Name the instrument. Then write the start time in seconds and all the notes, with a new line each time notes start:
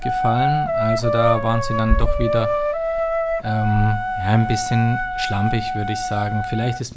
flute
0.00 F#5
0.66 E5
1.02 D5
1.34 C#5
2.04 D5
2.72 E5
3.42 F#5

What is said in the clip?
gefallen. Also da waren sie dann doch wieder ähm, ja, ein bisschen schlampig, würde ich sagen. Vielleicht ist